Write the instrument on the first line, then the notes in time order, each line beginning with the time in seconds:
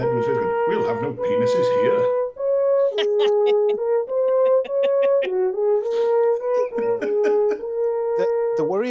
horn
0.00 A#4
1.17 B4
2.36 C#5
2.91 G#4
3.77 A#4
4.07 C5
4.65 C#5
5.24 F#4
5.53 G#4
5.81 A#4
6.39 B4
6.71 A#4
6.99 G#4
7.59 A#4